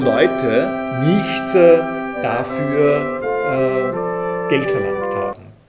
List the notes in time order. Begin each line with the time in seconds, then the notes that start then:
0.00 C4 G4 E5 G5
2.13 B3 D5
2.48 C4 C5 E5
2.84 B3
3.21 A3 F4 F5
3.57 G3 G4 E5
3.90 F3 A4 D5
4.63 G3 G4 B4
4.99 F4